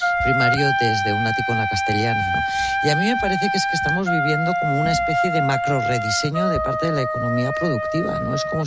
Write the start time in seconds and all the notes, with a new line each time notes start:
0.00 F5
0.56 G5
4.05 F5
6.33 D#5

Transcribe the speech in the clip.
primario desde un ático en la castellana, ¿no? Y a mí me parece que es que estamos viviendo como una especie de macro rediseño de parte de la economía productiva, ¿no? Es como